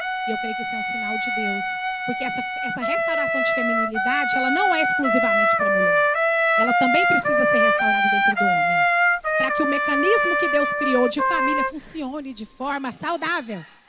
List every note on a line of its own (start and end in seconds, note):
0.00 2.78 F#5
2.80 3.91 E5
3.94 5.03 F#5
5.03 5.59 E5
5.59 6.14 D5
6.15 6.67 E5
6.67 7.22 F5
7.24 7.78 D5
7.78 8.34 G5
8.36 9.19 F5
9.23 9.48 D#5
9.48 11.15 D5
11.18 11.74 C5